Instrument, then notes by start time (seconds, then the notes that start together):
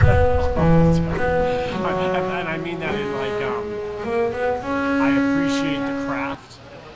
double bass
0.01 B3
0.57 E3
1.16 B3
1.72 F#3
2.90 G#3
4.03 A#3
4.33 B3
4.62 C#4